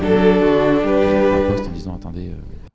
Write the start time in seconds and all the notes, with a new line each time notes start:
0.00 F#3 D4 A4
0.41 D3 F#4
0.82 G3 G4 B4